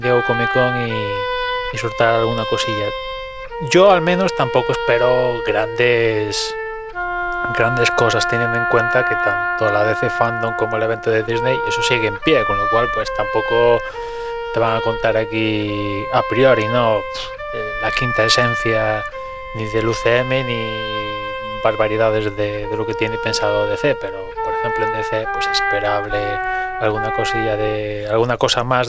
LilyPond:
\new Staff \with { instrumentName = "oboe" } { \time 4/4 \tempo 4 = 69 g'4 b'4 c''2 | ais'2. a'4 | f'1~ | f'4 ais'4 d''4 c''4 |
ais'2 c''2 | d''2 c''2~ | c''2 ais'2 | a'4 g'4 fis'4 g'4 | }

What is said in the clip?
Diego Comic Con y, y soltar alguna cosilla. Yo al menos tampoco espero grandes grandes cosas teniendo en cuenta que tanto la DC Fandom como el evento de Disney eso sigue en pie, con lo cual pues tampoco te van a contar aquí a priori, ¿no? Eh, la quinta esencia ni del UCM ni barbaridades de, de lo que tiene pensado DC, pero por ejemplo en DC pues esperable alguna cosilla de alguna cosa más